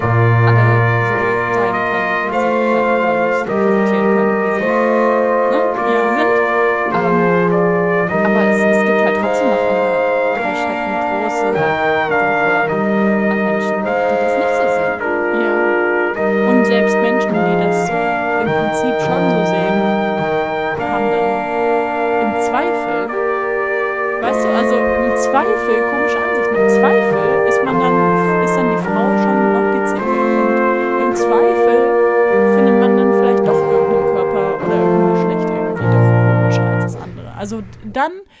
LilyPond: <<
  \new Staff \with { instrumentName = "trumpet" } { \time 4/4 \tempo 4 = 52 d''4. dis''8 f''4 dis''4~ | dis''4 d''4 c''8 d''8 dis''4 | f''2 g''8 f''8 dis''4 | f''4 ais'4 dis''4 f''4 |
g''2 f''2 | d''4 dis''4 d''4 dis''8 d''8 | c''4 ais'4 c''4 d''4~ | d''4 c''2 ais'4 | }
  \new Staff \with { instrumentName = "horn" } { \time 4/4 ais'2 c''4 ais'4 | c''4 ais'4 gis'4 ais'4 | c''4 ais'2. | c''4 f'4 ais'4 gis'8 ais'8~ |
ais'1~ | ais'4 c''4 ais'4. g'8 | a'4 g'4 f'2 | g'2 f'8 dis'8 d'4 | }
  \new Staff \with { instrumentName = "trombone" } { \time 4/4 f'2. g'4 | f'2. dis'4~ | dis'4 d'4 dis'8 d'8 dis'4~ | dis'4 d'4 dis'4. d'8 |
dis'2 d'2 | g'4 f'2 ais4 | f'8 dis'8 d'4 c'4 ais4~ | ais2 a4 f4 | }
  \new Staff \with { instrumentName = "double bass" } { \time 4/4 ais,4 ais4 a4 g4 | a4 ais4 f4 g4 | gis4 ais4 dis4 g4 | gis2 g4 f8 ais8 |
dis8 f8 g8 dis8 ais2~ | ais4 a4 ais4 g8 dis8 | f4 g4 a4 ais4 | g4 dis4 f4 ais,4 | }
>>